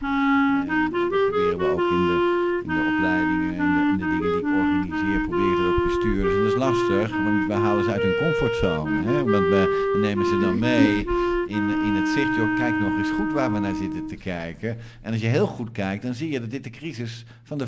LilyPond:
\new Staff \with { instrumentName = "clarinet" } { \time 4/4 \tempo 4 = 136 cis'4. dis'8 f'8 g'8 gis'8 fis'8 | f'2 dis'2 | d'4 dis'8 gis'8 d'4 dis'4 | f'2 g'4 f'4 |
dis'4 f'4 ais'2 | dis'8 f'8 g'2 f'4 | dis'4 f'4 dis'2~ | dis'1 | }